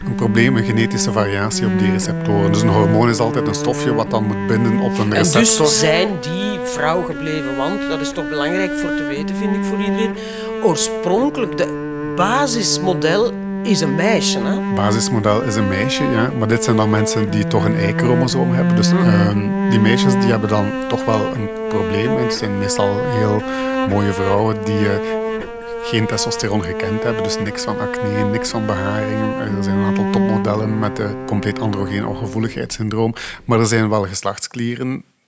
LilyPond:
\new Staff \with { instrumentName = "cello" } { \time 4/4 \tempo 4 = 59 g4. fis8 e4 d4 | g4 a4 b4 cis'4 | d'4 g4 a4 d4~ | d4 g2 c'4 |
a4 e4 f4 g4 | c'4 a4 b4 c'8 ais8 | a4 ais4 a4 b4 | c'4 g4 c2 | }